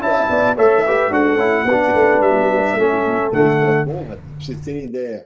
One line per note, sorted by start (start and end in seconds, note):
0.00 0.28 C#4
0.00 0.55 E4
0.00 0.29 E5
0.00 0.56 A5
0.29 0.56 B3
0.29 0.55 D5
0.55 1.10 A3
0.55 0.85 A4
0.55 0.83 C#5
0.55 1.13 E5
0.85 1.11 G4
0.85 1.12 B4
1.10 1.35 D4
1.10 1.38 F#4
1.10 1.66 A4
1.10 2.21 F#5
1.35 1.62 C#4
1.35 1.65 E4
1.65 1.92 B3
1.65 2.76 B4
1.71 2.78 D4
1.94 2.20 A3
2.20 2.75 G3
2.20 3.31 E5
2.75 3.30 A3
2.75 3.32 C#4
2.75 3.86 A4
3.32 3.87 D3
3.32 3.87 A3
3.32 3.88 F#5